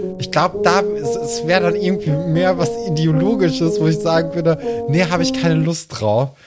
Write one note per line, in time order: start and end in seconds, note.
0.00 0.51 F#3
0.53 1.02 G#3
1.02 1.52 A#3
1.52 2.03 G#3
2.07 2.33 C#4
2.34 2.57 C4
2.57 3.08 A#3
3.11 3.62 C4
3.62 4.13 G#3
4.13 4.62 C#4
4.62 5.13 A#3
5.16 5.66 C4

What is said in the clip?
Ich glaube, da es, es wäre dann irgendwie mehr was ideologisches, wo ich sagen würde, nee, habe ich keine Lust drauf.